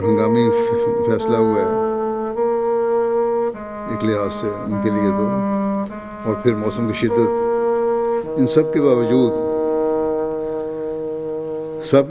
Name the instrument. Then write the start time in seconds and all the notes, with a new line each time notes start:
bassoon
0.00 A#3
1.17 A3
2.34 A#3
3.53 G#3
4.70 G3
5.88 G#3
7.07 A#3
8.22 D#3